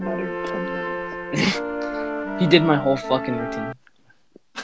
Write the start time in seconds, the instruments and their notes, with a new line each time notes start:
0.00 bassoon F3, clarinet F4, oboe A4, flute C5
1.50 bassoon A#3, clarinet D4, oboe F4, flute D5
1.89 bassoon A3
2.24 bassoon G3, oboe A#4, flute E5
3.01 bassoon A3, clarinet C#4, oboe A4
3.37 oboe G4